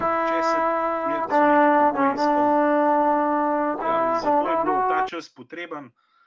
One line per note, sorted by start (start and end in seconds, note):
0.00 1.29 E4
1.30 1.94 D4
1.94 2.15 C#4
2.15 3.78 D4
3.81 4.23 E4
4.23 4.44 D4
4.44 4.65 E4
4.65 5.08 F#4